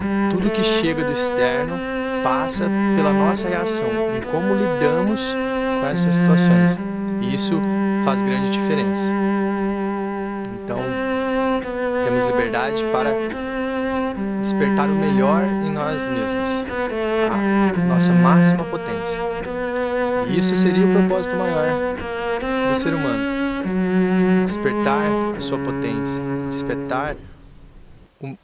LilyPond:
\new Staff \with { instrumentName = "cello" } { \time 4/4 \tempo 4 = 71 g8 a8 b4 c'4 g4 | a4 b4 c'4 f4 | g1~ | g8. c'4 b4 a4 c'16~ |
c'8. g2 c'4 b16 | a8 g8 f4 ais4 b4 | fis4 b4 ais8 c'8 cis'4 | fis4 gis4 cis2 | }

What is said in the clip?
tudo que chega do externo passa pela nossa reação em como lidamos com essas situações. E isso faz grande diferença. Então, temos liberdade para despertar o melhor em nós mesmos, a nossa máxima potência. E isso seria o propósito maior do ser humano: despertar a sua potência, despertar o